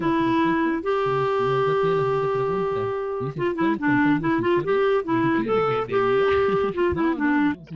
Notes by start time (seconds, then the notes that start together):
0.00 E4
0.82 G4
3.36 F4
3.55 E4
3.78 D4
4.20 E4
4.41 F4
4.64 G4
5.04 E4
5.45 A4
5.90 G4
6.74 F4
6.94 E4
7.15 D4